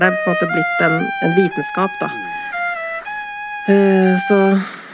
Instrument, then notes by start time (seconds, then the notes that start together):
trumpet
0.00 D#5
0.48 F5
0.98 G5
1.50 G#5
2.52 F5
2.75 E5
3.04 G#5
4.04 G5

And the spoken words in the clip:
det er på en måte blitt en, en vitenskap. da. Uh, så